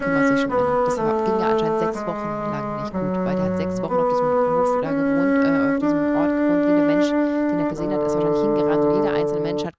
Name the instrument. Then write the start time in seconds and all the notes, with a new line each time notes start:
bassoon
0.00 C#4
0.49 B3
0.96 A3
1.94 G#3
2.92 F#3
3.88 B3
4.83 C#4
5.80 D4
7.76 D3